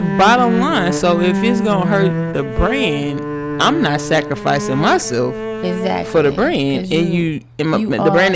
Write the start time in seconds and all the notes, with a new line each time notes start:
0.00 G3
0.37 F#3
0.68 D3
1.02 G3
1.68 E3
2.35 A3
3.02 D3
4.33 G#3
5.01 A3